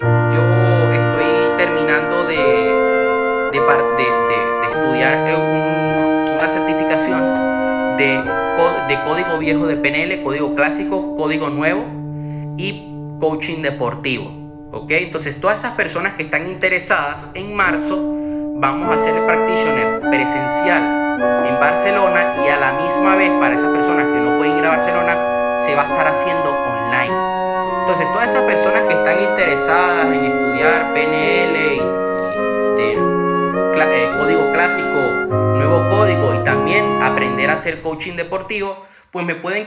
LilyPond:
<<
  \new Staff \with { instrumentName = "trumpet" } { \time 4/4 \tempo 4 = 51 ais'2 f''4 d''4 | g''2 fis''4 g''4 | fis''1~ | fis''1 |
e''4 fis''4 gis''2 | fis''4 gis''2 ais''4 | gis''8 fis''8 f''2 dis''4 | cis''8 dis''8 f''4 dis''4 cis''4 | }
  \new Staff \with { instrumentName = "horn" } { \time 4/4 f'2 c''4 ais'4~ | ais'2 c''4 ais'8 a'8~ | a'1~ | a'1~ |
a'2 d''4 cis''4 | a'4 d''4 cis''2 | c''4 gis'4 ais'4. gis'8~ | gis'8 ais'8 gis'8 fis'4 f'4. | }
  \new Staff \with { instrumentName = "trombone" } { \time 4/4 d'2 c'4 f'4 | dis'2. e'4 | d'1~ | d'1 |
a4 d'4 fis'4 f'4 | fis'2 f'4 fis'8 f'8 | dis'4 cis'2~ cis'8 c'8 | cis'2 c'4 gis4 | }
  \new Staff \with { instrumentName = "tuba" } { \time 4/4 ais,4 ais4 a4 ais4 | dis4 dis'4 c'4 cis'4 | d'2 d2~ | d2. d'4 |
cis'4 d'4 b4 cis'8 d'8~ | d'4 b4 cis'4 fis4 | gis4 cis'8 c'8 ais8 gis8 fis8 gis8 | f8 fis8 gis4 gis,4 cis4 | }
>>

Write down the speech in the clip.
yo estoy terminando de, de, de, de estudiar eh, un, una certificación de, de código viejo de PNL, código clásico, código nuevo. Y coaching deportivo. ¿Ok? Entonces, todas esas personas que están interesadas, en marzo vamos a hacerle practitioner presencial en Barcelona y a la misma vez para esas personas que no pueden ir a Barcelona, se va a estar haciendo online. Entonces, todas esas personas que están interesadas en estudiar PNL y, de eh, código clásico, nuevo código y también aprender a hacer coaching deportivo, pues me pueden